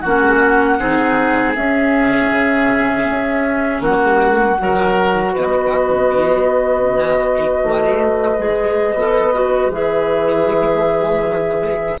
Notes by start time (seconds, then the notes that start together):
0.00 A#3 C#4 F#4 F#5
0.79 C4 D#4 G#4
1.55 C#4 E5
2.30 C#3
3.09 C#4
3.80 A#3 F#4 F#5
4.57 F#3 F#4 A#4
5.32 B3 B4 D#5
7.63 A3
8.37 G#3 G#4
8.94 B3 A4
9.33 F#4
9.70 E3 G#4 E5